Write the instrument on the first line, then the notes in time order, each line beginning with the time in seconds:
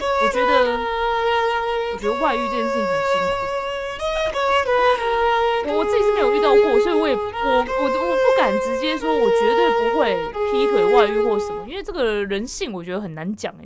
violin
0.00 C#5
0.34 B4
0.65 A#4
2.02 C#5
3.98 D#5
4.33 C#5
4.66 B4
4.98 A#4
5.68 G#4
7.32 A#4
7.67 C5
8.99 A#4
10.32 G#4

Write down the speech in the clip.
我觉得。我觉得外遇这件事情很辛苦，我我自己是没有遇到过，所以我也我我我不敢直接说，我绝对不会劈腿、外遇或什么，因为这个人性我觉得很难讲哎。